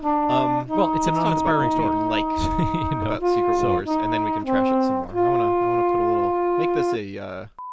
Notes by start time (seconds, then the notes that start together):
0.00 D4
0.65 D#4
3.18 F4
3.82 D#4
4.42 C4
5.10 F4